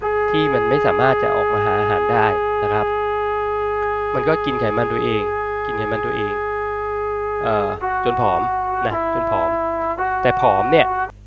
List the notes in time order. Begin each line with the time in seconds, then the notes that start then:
0.02 G#4
7.80 F#4
8.91 E4
9.97 F#4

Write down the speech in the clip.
ที่มันไม่สามารถจะออกมาหาอาหารได้นะครับมันก็กินไขมันตัวเองกินไขมันตัวเองเออจนผอมนะจนผอมแต่ผอมเนี่ย